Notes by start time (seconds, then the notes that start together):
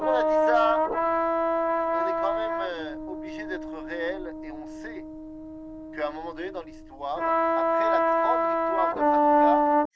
0.00 D#4
0.93 E4
2.69 D#4
7.16 E4
8.96 D4